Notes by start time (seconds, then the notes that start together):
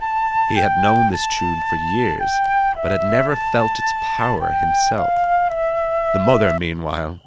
0.00 A5
0.55 G5
1.11 A5
2.19 G5
2.75 E5
3.28 A5
4.39 G5
4.96 F5
5.49 E5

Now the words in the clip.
He had known this tune for years, but had never felt its power himself. The mother, meanwhile,